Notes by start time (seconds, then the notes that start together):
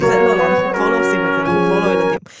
0.00 F#3 A#3 F#4 C#5
0.36 B3
0.73 C#4 A#4
1.44 F3 G#4 G#5
1.82 F#3 A#4